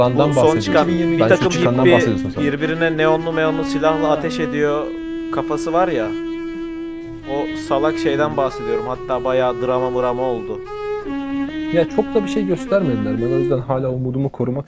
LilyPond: \new Staff \with { instrumentName = "viola" } { \time 4/4 \tempo 4 = 141 c'8 d'8 e'8 d'8 e'4 d'8 b8 | c'4. b8 c'8 e'8 f'8 e'16 d'16 | cis'4 d'8. cis'16 b4 e'4~ | e'1~ |
e'4 dis'4 e'4. fis'8 | gis'4 fis'2.~ | fis'4 gis'4 cis'4 dis'4 | cis'4. c'16 ais16 c'4 f'4 | }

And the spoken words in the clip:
bu son bahsediyorsun. çıkan 2020 bir ben takım şu çıkandan hippi bahsediyorsun sen. birbirine neonlu meonlu silahla Ha. ateş ediyor kafası var ya. O salak şeyden Hmm. bahsediyorum. Hatta bayağı drama mırama oldu. Ya çok da bir şey göstermediler. Ben o yüzden hala umudumu korumak